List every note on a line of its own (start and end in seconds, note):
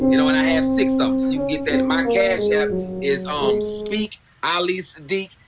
0.00 1.35 C4
1.35 1.69 C#4
1.71 2.05 C4
2.05 2.36 A#3
2.36 2.70 G#3
2.70 3.38 F#3
3.40 4.05 G#3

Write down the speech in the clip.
You know, and I have six of them, so you can get that. My cash app is um Speak Ali Siddiq.